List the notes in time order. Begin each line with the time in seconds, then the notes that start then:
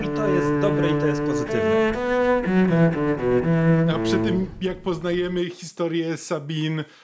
0.00 D3
1.47 A3
1.94 B3
2.46 F#3
2.69 E3
2.94 D3
3.18 B2
3.42 E3
3.90 A2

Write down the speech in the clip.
I to jest dobre i to jest pozytywne. Tak. A przy tym, jak poznajemy historię Sabin,